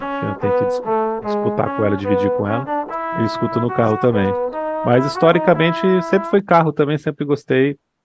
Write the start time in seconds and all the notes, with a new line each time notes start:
0.00 C#4
0.41 B3
0.84 A3
1.22 G#3
1.63 C#4
2.02 B3
2.47 C#4
2.65 D4
2.89 E4
3.68 F#4
4.12 B3
4.52 D#4
4.94 E4
5.14 F#4
5.33 D#4
5.54 E4